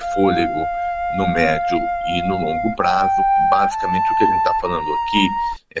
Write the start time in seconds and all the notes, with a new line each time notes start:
0.00 F5
2.78 G5
3.70 A5
4.62 A#5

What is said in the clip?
fôlego, no médio e no longo prazo. Basicamente, o que a gente está falando aqui é